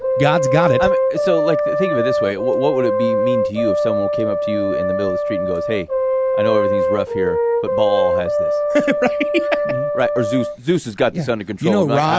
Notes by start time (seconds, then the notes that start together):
0.00 C5
1.14 D5
2.35 C5
3.55 D5
5.88 C5
7.06 A#4
7.65 C5
8.24 D5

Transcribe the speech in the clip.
God's got it. I mean, so like think of it this way: what, what would it be mean to you if someone came up to you in the middle of the street and goes, "Hey, I know everything's rough here, but Baal has this, right? right? Or Zeus, Zeus has got this under control." You know, right?